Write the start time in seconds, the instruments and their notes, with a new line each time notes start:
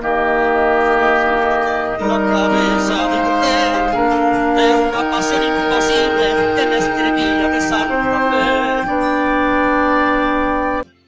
0.00 bassoon D#3, clarinet A#3, oboe G4, flute D#5
1.99 bassoon G3, clarinet D#4, oboe A#4
2.96 bassoon G#3, oboe C5, flute F5
3.93 bassoon A#3, clarinet D4, oboe A#4
4.93 bassoon D#3, clarinet D#4, flute G5
6.90 bassoon D#4
7.88 bassoon C4, oboe C5
8.86 bassoon B3, clarinet D4, oboe D5